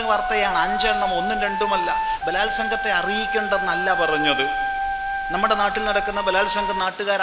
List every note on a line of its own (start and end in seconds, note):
0.00 1.44 F#5
1.44 2.17 A5
2.19 6.12 G5
6.12 6.84 A#5